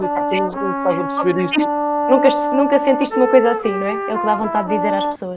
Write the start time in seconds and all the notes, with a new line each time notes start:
0.00 D4
0.53 C#4
1.56 D4
3.10 A4
3.63 G4
4.14 F4
4.43 E4
4.66 D4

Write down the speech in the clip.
E pá, tu não, não estás a perceber isto. Nunca, nunca sentiste uma coisa assim, não é? É o que dá vontade de dizer às pessoas.